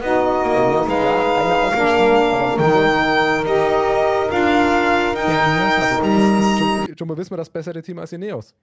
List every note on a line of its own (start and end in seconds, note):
0.00 0.43 B3
0.00 1.72 D#4
0.00 0.86 F#4
0.00 0.89 D#5
0.43 0.86 A#3
0.86 1.72 G#3
0.86 1.72 B4
0.86 2.58 F5
1.72 2.58 A#3
1.72 2.59 D4
1.72 6.86 A#4
2.58 3.44 D#3
2.58 3.44 D#4
2.58 3.44 G5
3.44 4.29 D#4
3.44 4.28 G4
3.44 4.31 D#5
4.28 5.13 D4
4.28 5.14 F4
4.28 5.15 F5
5.13 5.99 D#4
5.13 6.86 D#4
5.13 6.01 G5
6.01 6.86 G3
6.01 6.86 A#5